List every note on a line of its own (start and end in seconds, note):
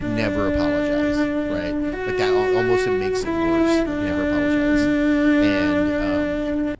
0.01 1.92 D4
1.92 3.21 F#4
3.25 3.86 E4
3.86 6.75 D4